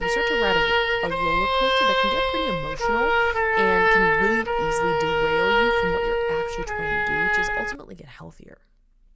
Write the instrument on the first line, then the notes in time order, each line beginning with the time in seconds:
oboe
0.00 A#4
1.10 C5
2.79 A#4
3.33 A4
4.45 A#4
6.66 G#4